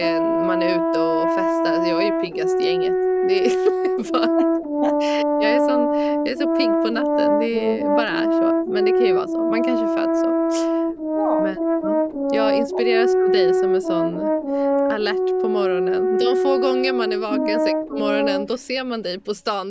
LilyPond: \new Staff \with { instrumentName = "horn" } { \time 4/4 \tempo 4 = 104 e'1 | fis'2. e'4 | d'2. e'4 | d'4 a8 d'8 e'4 fis'4 |
e'2. dis'4 | e'8 dis'8 cis'4 fis'2 | e'8 dis'8 cis'4 fis'2~ | fis'2 dis'4 cis'4 | }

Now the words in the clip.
är, man är ute och festar, jag är ju piggast i gänget. Det är bara, jag, är sån, jag är så pigg på natten, det bara är så. Men det kan ju vara så, man kanske föds så. Ja. Men ja, jag inspireras av dig som är sån alert på morgonen. De få gånger man är vaken sex på morgonen, då ser man dig på stan,